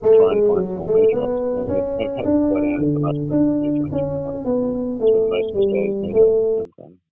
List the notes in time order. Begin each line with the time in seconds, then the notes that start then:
0.02 A3
0.29 G#3
0.53 F#3
0.86 A3
1.12 B3
1.68 C#4
2.24 D4
2.78 D3
3.30 D4
3.92 C#4
4.44 B3
5.00 A3
5.54 G3
6.13 A3